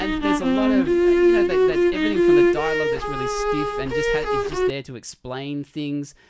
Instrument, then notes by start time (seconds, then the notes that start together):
viola
0.00 D#4
0.21 D4
0.40 C4
0.86 F4
1.49 F#4
1.73 F4
1.93 D#4
2.14 F4
2.55 A#4
3.00 G#4
3.90 A#4
4.24 G#4
4.52 F#4